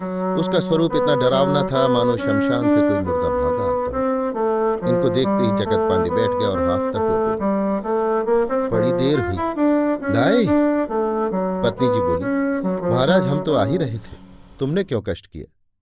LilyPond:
\new Staff \with { instrumentName = "bassoon" } { \time 4/4 \tempo 4 = 138 fis2 b4 fis4 | b4 cis'4 d'4 b4~ | b4 c'4 a4 f4 | g4 a4 b4 c'4 |
a4 g4 a4 ais8 c'8 | f4 f'8 e'8 d'4 cis'4 | d'4 a4 fis4 b4 | cis'4 fis8 f8 fis4 cis4 | }